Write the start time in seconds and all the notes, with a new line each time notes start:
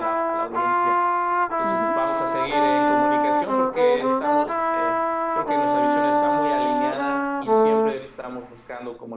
0.00 E4
0.55 F4
1.50 E4
2.50 D4
3.47 C4
3.74 B3
4.00 C4
4.22 D4
4.48 E4
5.46 D4
6.96 C#4
7.45 A3